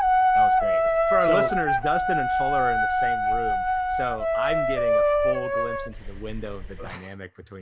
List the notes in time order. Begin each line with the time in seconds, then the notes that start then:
0.00 F#5
0.59 E5
1.48 F#5
1.65 G5
1.80 F#5
4.18 E5
4.75 D5
5.32 C#5